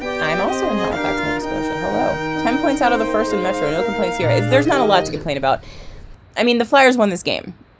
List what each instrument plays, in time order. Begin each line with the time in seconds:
0.00 tuba B3, cello G4, saxophone D5, violin G5
0.47 tuba C4, saxophone C5, violin D#5
0.69 cello G#4
0.92 tuba D4, cello G4, saxophone A#4, violin F5
1.17 cello F4
1.40 cello D#4, tuba D#4, violin G5
1.87 tuba D#3
2.34 tuba D#4
2.57 tuba D4
2.80 tuba C4, saxophone C5
3.03 tuba A#3
3.24 tuba G#3, violin F5
3.75 tuba A#3, saxophone A#4
4.20 tuba A#2, cello D4
4.44 saxophone G#4
4.64 tuba D#3, cello A#3, saxophone G4, violin D#5